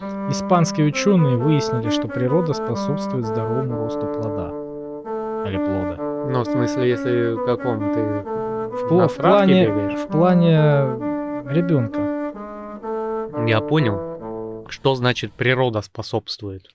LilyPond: \new Staff \with { instrumentName = "bassoon" } { \time 4/4 \tempo 4 = 131 g2 c'8 b8 a4 | d'8 cis'8 b8 a8 g4 a4 | d2. a4 | d'4 d4 d'4 cis'4 |
b8 cis'8 d'4 a4 b4 | cis'4 d'4 g4 a4 | d'4 cis'4 d'4 gis4 | a4 d4 e4 a,4 | }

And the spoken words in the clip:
Испанские ученые выяснили, что природа способствует здоровому росту плода. Или плода. Ну, в смысле, если каком ты в, пл- в плане, бегаешь? В плане ребенка. Я понял. Что значит природа способствует?